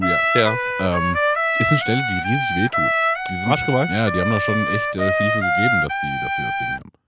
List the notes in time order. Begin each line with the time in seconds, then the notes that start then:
0.01 E5
0.44 B4
0.91 C#5
1.14 D5
1.35 E5
1.80 F#5
2.24 G5
2.72 E5
3.15 F#5
4.06 D5
4.98 D#5
5.41 F5
5.89 G5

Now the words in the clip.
oh ja, Ja. ähm, ist eine Stelle, die riesig wehtut. Die sind, Arschgeweih? Ja, die haben da schon echt äh, viel für gegeben, dass die, dass sie das Ding haben.